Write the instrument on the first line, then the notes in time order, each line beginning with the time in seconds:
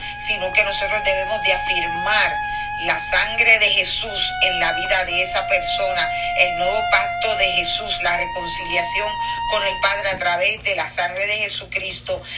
violin
0.00 G#5
4.06 F#5
5.09 F5
8.13 A#5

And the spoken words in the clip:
sino que nosotros debemos de afirmar la sangre de Jesús en la vida de esa persona, el nuevo pacto de Jesús, la reconciliación con el Padre a través de la sangre de Jesucristo